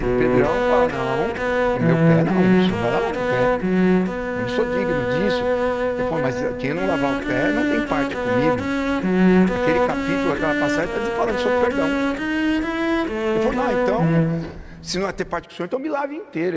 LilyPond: \new Staff \with { instrumentName = "cello" } { \time 4/4 \tempo 4 = 133 b,4 b4 ais4 b4 | e4 fis4 ais4 b4 | fis4 b2.~ | b2. cis'4 |
d'4. cis'8 b4 cis'4 | fis4 b4 cis'4 d'4 | ais4 b4 cis'4 dis'4 | e'4 a4 b4 e4 | }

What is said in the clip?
E Pedrão fala: Não, o meu pé não, o senhor não vai lavar meu pé. Eu não sou digno disso. Ele falou: Mas quem não lavar o pé não tem parte comigo. Aquele capítulo, aquela passagem está falando sobre perdão. Ele falou: Não, então, se não é ter parte com o senhor, então me lave inteiro.